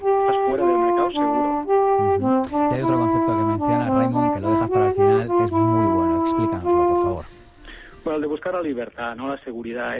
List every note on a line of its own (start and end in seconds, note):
0.00 0.55 G4
0.55 1.10 F4
1.11 1.65 D4
1.65 2.19 G4
2.19 2.46 C4
2.49 2.76 D4
2.78 3.57 E4
3.57 3.84 D4
3.84 4.11 C4
4.11 4.38 D4
4.40 4.67 E4
4.67 4.93 F#4
4.93 5.21 G4
5.24 5.48 F4
5.48 6.58 E4
6.60 7.15 F4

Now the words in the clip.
estás fuera del mercado seguro. Y hay otro concepto que menciona Raymond, que lo dejas para el final, que es muy bueno. Explícanoslo, por favor. Bueno, el de buscar la libertad, no la seguridad.